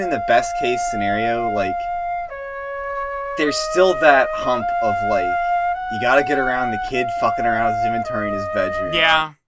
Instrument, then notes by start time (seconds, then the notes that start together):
flute
0.00 F5
2.29 C#5
3.44 D#5
4.59 F5
5.74 F#5
6.92 F5
8.03 D#5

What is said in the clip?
in the best case scenario, like there's still that hump of like you got to get around the kid fucking around with his inventory in his bedroom yeah.